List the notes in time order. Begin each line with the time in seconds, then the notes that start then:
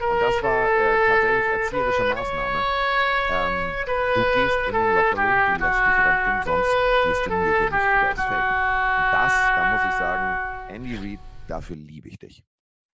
0.00 A#4
0.42 A4
1.72 B4
2.15 C#5
3.86 B4
4.72 A4
5.15 G4
5.59 F#4
6.46 B4
7.29 A4
7.71 G4
8.17 F#4